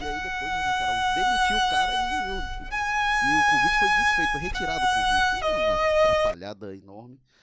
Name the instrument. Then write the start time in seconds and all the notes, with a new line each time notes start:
violin
0.00 F#5
2.70 G#5
4.54 F#5
5.41 D#5